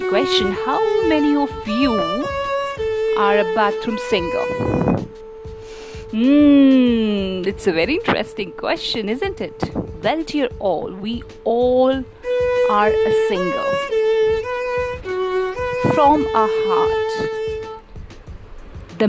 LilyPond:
\new Staff \with { instrumentName = "violin" } { \time 4/4 \tempo 4 = 108 fis'4 a'2 d''4 | cis''4 a'2 b'4~ | b'4 a'2.~ | a'1~ |
a'1~ | a'2 b'4 a'4 | cis''4 a'4 b'4 fis'4 | b'4 a'2. | }